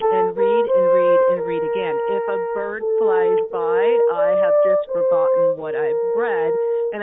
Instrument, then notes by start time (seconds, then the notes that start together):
horn
0.00 A4
0.36 A#4
0.67 C5
1.37 A#4
2.79 A4
3.50 A#4
4.15 D5
4.87 C5
5.57 A#4